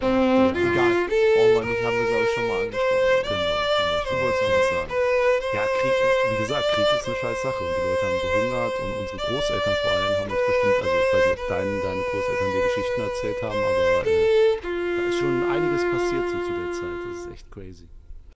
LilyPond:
\new Staff \with { instrumentName = "violin" } { \time 4/4 \tempo 4 = 111 c'4 f'4 a'4 ais'4~ | ais'4 c''4 d''4. c''8~ | c''4 b'4 c''2 | d''4 c''2.~ |
c''4 d''2 b'4 | c''4 b'2.~ | b'4 c''4 a'4 f'4~ | f'1 | }